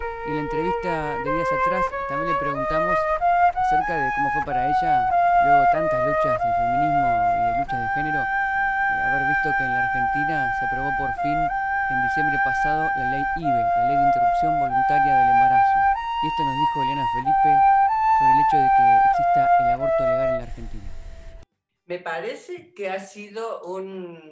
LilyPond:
\new Staff \with { instrumentName = "flute" } { \time 4/4 \tempo 4 = 94 ais'2 c''4 cis''4 | dis''4 f''8 fis''8 gis''4 fis''4 | f''4 dis''4 f''2 | g''1~ |
g''4. f''8 g''2~ | g''4 f''2 g''4~ | g''4 ais''2 g''4 | a''4 g''4 f''4 e''4 | }